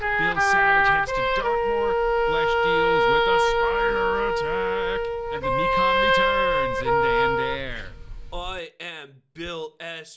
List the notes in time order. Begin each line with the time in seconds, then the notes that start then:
0.00 G#4
0.35 G4
1.07 C5
1.43 A#4
5.42 C5
6.85 A#4